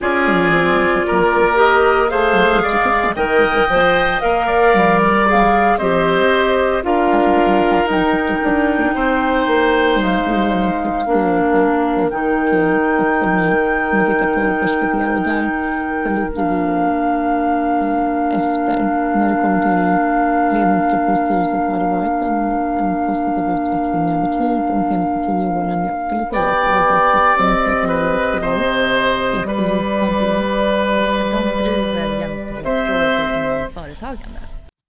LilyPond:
<<
  \new Staff \with { instrumentName = "flute" } { \time 4/4 \tempo 4 = 57 d''4. dis''8 f''4 g''4 | f''8. ais'16 f''8 dis''4 f''4 g''8~ | g''4. f''2 g''8~ | g''2.~ g''8 f''8~ |
f''1~ | f''1~ | f''4 g''4 dis''2 | d''2. e''4 | }
  \new Staff \with { instrumentName = "oboe" } { \time 4/4 gis'4 ais'4 c''8 d''8 dis''4~ | dis''16 d''4~ d''16 c''4 ais'4.~ | ais'8 c''2 ais'4.~ | ais'1~ |
ais'1~ | ais'1~ | ais'4 d''4. b'8 c''4 | b'2. c''4 | }
  \new Staff \with { instrumentName = "clarinet" } { \time 4/4 f'4. g'8 gis'4 ais'8 c''8 | ais'4 gis'8 g'4 f'4 dis'8~ | dis'2~ dis'8 d'4 dis'8~ | dis'2.~ dis'8 d'8~ |
d'1~ | d'1~ | d'4 g'2.~ | g'1 | }
  \new Staff \with { instrumentName = "bassoon" } { \time 4/4 cis'8 c'8 ais4 a8 gis8 dis8 f8 | ais8 g4 c'4 d'4 dis'8 | d'8 c'8 ais8 gis4 ais4 dis8~ | dis2.~ dis8 ais8~ |
ais1~ | ais1~ | ais4 b4 c'4 c4 | g2. c'4 | }
>>